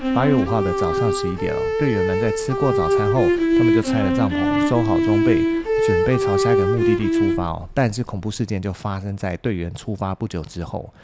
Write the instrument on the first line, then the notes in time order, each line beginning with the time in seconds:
viola
0.00 C4
0.45 G4
1.37 A4
2.49 G4
3.16 F4
3.38 E4
3.82 C4
4.30 D4
4.73 E4
5.65 A4
6.10 G4
6.77 F4
7.01 E4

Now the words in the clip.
八月五号的早上十一点哦，队员们在吃过早餐后，他们就拆了帐篷，收好装备，准备朝下一个目的地出发哦。但是恐怖事件就发生在队员出发不久之后。